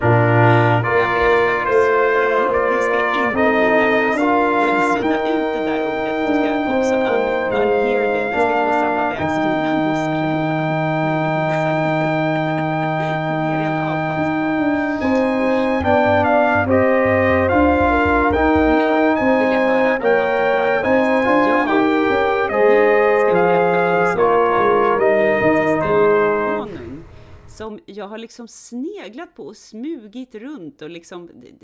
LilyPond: <<
  \new Staff \with { instrumentName = "trumpet" } { \time 4/4 \tempo 4 = 72 ais'4 d''4 c''4 d''4 | dis''4 f''4 g''2~ | g''4 f''2 g''4~ | g''1~ |
g''2 gis''4 g''8 f''8 | dis''4 f''4 g''4 gis''4 | g''4 gis''4 g''4 dis''4 | f''4 cis''4 dis''4 c''4 | }
  \new Staff \with { instrumentName = "horn" } { \time 4/4 f'4 ais'4 c''4. ais'8 | a'4 ais'2. | c''2 ais'2~ | ais'1~ |
ais'2 c''4 d''4 | c''4. ais'4. c''4 | cis''4 c''4 ais'4 c''4~ | c''4 ais'2 gis'4 | }
  \new Staff \with { instrumentName = "trombone" } { \time 4/4 d'4 f'2. | dis'4 f'4 dis'2~ | dis'2 d'4 dis'4~ | dis'1~ |
dis'2. d'4 | g'4 f'4 dis'2 | ais'4 dis'8 f'8 g'4 gis'4~ | gis'4 f'4 dis'2 | }
  \new Staff \with { instrumentName = "tuba" } { \time 4/4 ais,4 ais4 a4 ais4 | c'4 d'4 dis'4. d'8 | c'8 ais8 gis4 ais4 dis4~ | dis1~ |
dis4 dis'8 d'8 c'4 b4 | c'4 d'4 dis'4 c'4 | ais4 c'8 d'8 dis'8 cis'8 gis4 | f4 ais8 gis8 g8 dis8 gis4 | }
>>